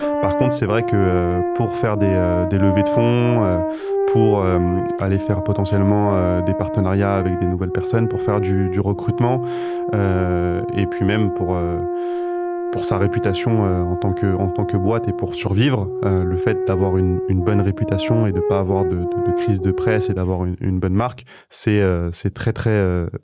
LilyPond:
\new Staff \with { instrumentName = "horn" } { \time 4/4 \tempo 4 = 95 d'4 f'2 dis'4 | d'4 dis'4 g'4 f'4 | dis'2. f'4 | fis'2 f'2~ |
f'1~ | f'1~ | f'4 fis'2~ fis'8 f'8 | dis'4 gis'8 fis'8 f'4 fis'4 | }